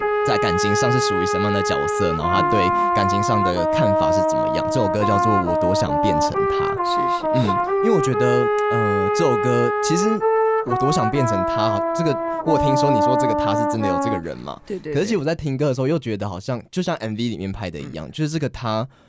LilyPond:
\new Staff \with { instrumentName = "trombone" } { \time 4/4 \tempo 4 = 135 gis'1~ | gis'4 f'2. | dis'2.~ dis'16 f'8.~ | f'16 dis'4 d'4 g'4 f'8.~ |
f'16 dis'8 f'8 g'4 gis'4.~ gis'16~ | gis'2. a'4 | fis'4 e'2. | d'2. cis'4 | }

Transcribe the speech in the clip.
在感情上是属于什么样的角色？然后他对感情上的看法是怎么样？这首歌叫做《我多想变成他》，是是是，嗯，因为我觉得，呃，这首歌其实我多想变成他。这个我有听说你说这个他是真的有这个人嘛？对对。可是其实我在听歌的时候又觉得好像就像 MV 里面拍的一样，就是这个他